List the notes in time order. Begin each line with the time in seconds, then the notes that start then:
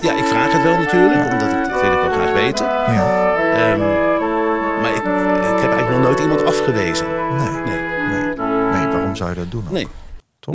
0.00 C#4 E4 A4 A5
0.83 D4 F#5
1.26 C#4 E4
1.68 B3 F#4 D5
2.09 A3 C#5
2.49 G#3 B3 B4 E5
2.93 F#3 A4 D5
3.33 E3 E4 E5
3.78 G#4 D5
4.18 A3 A4 C#5
4.60 G#3
5.01 F#3 D4 D5
5.43 E4
5.83 E3 F#4 C#5
6.26 D3 B4
6.67 E3 E4
7.52 G#4
7.96 D4
8.34 A2 C#4 E4 A4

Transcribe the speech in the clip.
ja, ik vraag het wel natuurlijk. Ja. Omdat ik, dat wil ik wel graag weten. Ja. Ehm, maar ik, ik heb eigenlijk nog nooit iemand afgewezen. Nee. Nee, Nee. Nee, waarom zou je dat doen? ook? nee, Toch?